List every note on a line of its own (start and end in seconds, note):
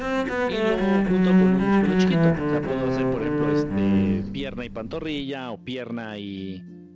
0.00 0.26 C4
0.29 0.52 B3
0.52 0.78 A3
0.79 1.06 G3
1.07 1.59 F#3
1.59 1.85 G3
1.86 2.11 F#3
2.11 2.37 E3
2.38 2.64 D3
2.66 3.18 C3
3.18 3.69 D3
3.69 4.22 G2